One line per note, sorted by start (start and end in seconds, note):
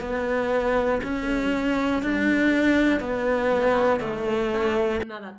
0.00 1.00 B3
1.03 2.02 C#4
2.02 3.00 D4
3.00 4.00 B3
4.00 5.00 A3